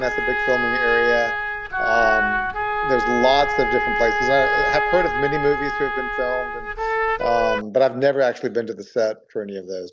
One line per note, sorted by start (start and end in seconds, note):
0.00 1.69 G#4
1.71 2.53 F#4
2.53 6.76 G#4
6.76 7.19 A4
7.19 7.61 B4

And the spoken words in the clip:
That's a big filming area. Um, there's lots of different places. I have heard of many movies who have been filmed, and um, but I've never actually been to the set for any of those.